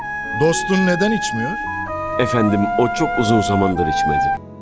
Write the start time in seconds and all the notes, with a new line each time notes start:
0.00 G#5
1.86 D#5
2.48 F5
3.74 G5